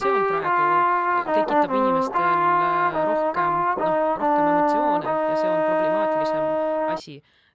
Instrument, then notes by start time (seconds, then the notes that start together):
trombone
0.00 G4
0.43 F4
1.26 D#4
1.48 D4
1.68 C4
2.14 F4
2.93 D#4
3.35 F4
3.78 D#4
4.19 D4
5.05 D#4